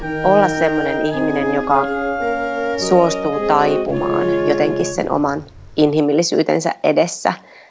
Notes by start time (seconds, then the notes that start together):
0.00 D#3 D#4 A#4 G5
0.57 D#4
1.10 C4 G#4 G#5
1.68 C#4 F5
2.19 A#3 A#4
2.79 F#3 D#5
3.31 G#3 C4 G#4
3.59 F#4
3.87 C#3 G#3 F4 C#5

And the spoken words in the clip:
olla semmoinen ihminen, joka suostuu taipumaan jotenkin sen oman inhimillisyytensä edessä.